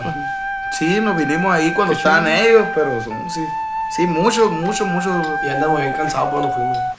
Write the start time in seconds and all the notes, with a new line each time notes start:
0.00 G5
3.08 A5
4.61 G5
6.16 F#5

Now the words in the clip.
pues. Sí, nos vinimos ahí cuando estaban ellos, pero son, sí. Sí, muchos, muchos, muchos. Y andamos bien cansados, pues nos fuimos.